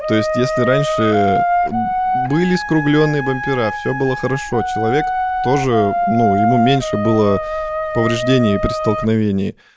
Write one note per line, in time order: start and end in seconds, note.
0.00 1.12 D#5
1.12 1.68 F5
1.71 2.27 F#5
2.28 4.51 G#5
4.51 5.64 F#5
5.70 6.79 F5
6.79 9.06 D#5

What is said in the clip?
То есть, если раньше были скругленные бампера, все было хорошо, человек тоже, ну, ему меньше было повреждений при столкновении.